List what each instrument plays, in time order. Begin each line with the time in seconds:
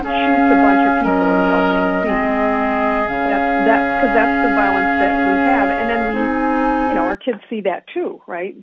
0.00 clarinet C#4, bassoon C#4, oboe G#4, flute F5
1.04 bassoon F#3, oboe A#4, flute D#5
2.03 bassoon G#3, clarinet C4, oboe G#4
3.07 bassoon C#3, clarinet C#4, flute F5
5.11 bassoon C#4
6.12 bassoon C4, clarinet D#4, flute G#5